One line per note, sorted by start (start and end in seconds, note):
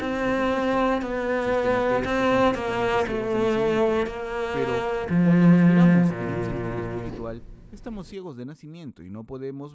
0.00 1.01 C4
1.01 2.03 B3
2.04 2.54 C4
2.54 3.05 A#3
3.07 4.06 A3
4.06 5.08 A#3
5.09 6.09 F3
6.09 7.11 A#2